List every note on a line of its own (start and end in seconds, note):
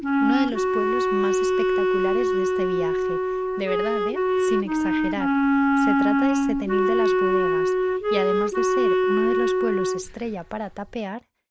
0.00 0.50 C#4
0.52 3.64 F#4
3.64 4.12 G#4
4.12 4.62 F#4
4.63 5.13 D#4
5.15 6.65 C#4
6.65 8.00 F#4
8.00 8.50 G#4
8.51 10.01 F#4